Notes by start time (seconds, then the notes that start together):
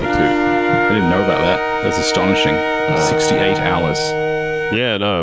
0.00 D4 F4 A#4 F5
0.97 D#4 F#5
2.88 D#3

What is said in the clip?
52. I didn't know about that. That's astonishing. 68 hours. Yeah, no.